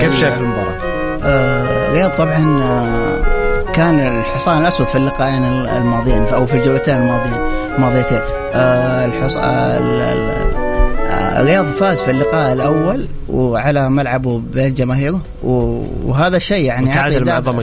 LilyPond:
<<
  \new Staff \with { instrumentName = "trumpet" } { \time 4/4 \tempo 4 = 148 fis''4 cis''4 dis''4 f''4 | dis''4 f''8 dis''8 cis''4 fis''4 | f''4 ais''4 gis''2~ | gis''2 ais''4 gis''8 fis''8 |
f''8 fis''8 gis''4 fis''4 f''4~ | f''8 fis''8 gis''4 fis''2 | e''2 d''4 e''4 | fis''4 e''2 d''4 | }
  \new Staff \with { instrumentName = "horn" } { \time 4/4 ais'2 c''4 cis''4 | c''4 cis''4 gis'4 ais'4 | b'4 cis''2.~ | cis''2. c''4 |
cis''4 c''4 ais'8 c''8 cis''4~ | cis''4. b'8 a'2~ | a'4. g'8 fis'4 e'4 | d'4 b'4 cis''4 a'4 | }
  \new Staff \with { instrumentName = "trombone" } { \time 4/4 cis'4 fis'2 gis'4~ | gis'4. fis'8 f'8 dis'8 cis'4 | gis'4 fis'4 f'2~ | f'2 fis'8 f'8 dis'4 |
ais'4 dis'8 f'8 fis'4 gis'4~ | gis'4 cis'2 d'4 | cis'2 d'4 a'4 | fis'8 g'4 fis'8 e'4 fis'4 | }
  \new Staff \with { instrumentName = "tuba" } { \time 4/4 fis2 f16 dis8. cis4 | gis4 cis4 cis'8 b8 ais4 | gis4 fis4 cis'2~ | cis'2 fis4 gis4 |
ais4 c'8 cis'8 dis'4 cis'4~ | cis'4 f4 fis8 e8. d8. | a2 b4 cis'4 | d'4 g4 a4 d4 | }
>>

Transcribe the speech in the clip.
كيف شايف المباراة؟ آه رياض طبعا آه كان الحصان الأسود في اللقاءين الماضيين أو في الجولتين الماضيين الماضيتين آه الحصان آه الرياض فاز في اللقاء الأول وعلى ملعبه بين جماهيره وهذا الشيء يعني تعادل مع ضمك